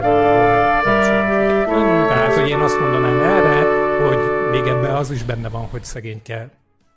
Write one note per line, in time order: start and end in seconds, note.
0.00 0.83 D3
0.00 0.82 A4
0.00 1.67 D5
0.00 0.82 F5
0.82 1.65 G3
0.82 1.23 A#4
0.82 2.49 E5
1.26 1.66 G4
1.65 2.47 A3
1.65 2.07 E4
1.65 2.50 C#5
2.09 2.26 A4
2.26 2.47 G4
2.49 4.97 D3
2.49 4.96 F#4
2.49 4.97 A4
2.49 4.96 D5